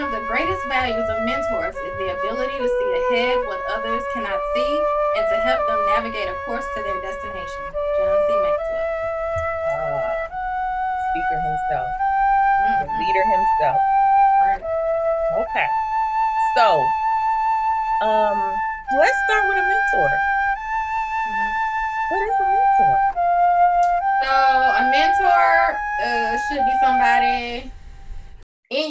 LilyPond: \new Staff \with { instrumentName = "flute" } { \time 4/4 \tempo 4 = 70 cis''4 e''4 cis''4 b'4 | cis''4 d''4 e''8 d''8 cis''4~ | cis''4 d''4 e''2 | fis''2 g''4 a''4 |
g''4 e''4 a''2~ | a''2 g''2 | a''2 g''4 f''4 | g''2 gis''4 g''4 | }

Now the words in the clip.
of the greatest values of mentors is the ability to see ahead what others cannot see and to help them navigate a course to their destination. John C. Maxwell. Ah, the speaker himself, mm-hmm. the leader himself. Right. Okay. So, um, let's start with a mentor. Mm-hmm. What is a mentor? So, a mentor uh, should be somebody in